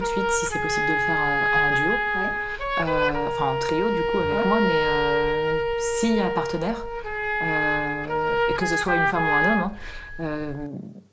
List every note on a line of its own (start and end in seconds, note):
0.00 0.50 A#4
0.50 2.59 G#4
2.59 2.85 C#5
2.86 3.12 B4
3.13 7.04 A#4
7.04 8.08 G#4
8.08 8.59 A#4
8.59 8.85 G#4
8.86 9.13 G4
9.14 9.66 G#4